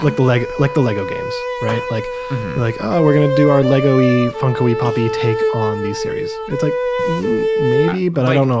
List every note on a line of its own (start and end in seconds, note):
0.00 2.89 B4
2.91 3.62 C5
3.62 4.33 D5
4.33 6.50 A4
6.50 7.22 B4
7.22 7.94 A4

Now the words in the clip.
like the Lego, like the Lego games, right? Like, Mm-hmm. like oh, we're gonna do our Lego-y, Funko-y, Poppy take on these series. It's like mm, maybe, but I don't know.